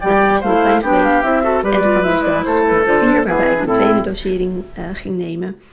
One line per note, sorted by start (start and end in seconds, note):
0.00 0.43 G3
0.00 0.43 G4
0.00 0.40 D5
0.00 0.41 G5
0.40 0.82 A3
0.40 0.82 E4
0.40 0.80 C5
0.40 0.82 F5
0.81 1.22 B3
0.81 1.23 D4
0.81 1.42 G4
0.81 1.03 G5
1.03 1.22 F5
1.22 1.62 C4
1.22 1.43 E4
1.22 1.62 E5
1.43 1.63 F#4
1.43 1.63 A4
1.62 2.03 G3
1.62 1.83 G4
1.62 2.44 B4
1.62 2.03 D5
1.83 2.02 F4
2.02 2.45 G#3
2.02 2.83 E4
2.02 2.21 E5
2.21 2.42 D5
2.43 2.86 A3
2.43 3.26 A4
2.43 2.64 C5
2.66 2.85 B4
2.84 3.26 D3
2.84 3.02 F4
2.84 3.25 C5
3.02 3.22 D4
3.26 3.65 E3
3.26 3.45 B3
3.26 3.67 G#4
3.26 3.65 B4
3.45 3.55 C4
3.57 3.65 D4
3.65 4.06 A2
3.65 4.05 C4
3.65 4.07 E4
3.65 4.06 A4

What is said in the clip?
Nou, dat was heel fijn geweest. En toen kwam dus dag 4, waarbij ik een tweede dosering ging nemen.